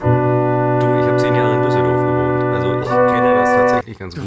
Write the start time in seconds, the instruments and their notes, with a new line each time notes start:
0.00 tuba B2, trombone D4, horn F#4, trumpet B4
2.85 tuba B3, trombone F#4, horn B4, trumpet D5